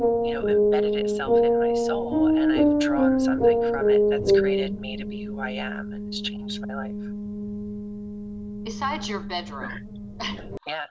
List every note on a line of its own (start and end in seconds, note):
0.00 0.41 A#3
0.41 1.26 G#3
1.27 2.11 A#3
2.11 2.54 D#4
2.56 2.96 D4
2.96 3.38 C4
3.40 3.79 A#3
3.79 4.21 G#3
4.26 4.67 G3
4.67 10.57 G#3